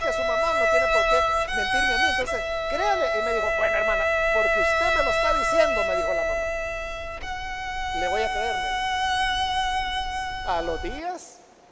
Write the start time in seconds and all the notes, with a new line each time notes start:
0.00 E5
1.47 F#5
2.26 E5
7.21 F#5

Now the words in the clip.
que es su mamá, no tiene por qué mentirme a mí. Entonces, créale. Y me dijo, bueno, hermana, porque usted me lo está diciendo, me dijo la mamá. Le voy a creer, me dijo. A los días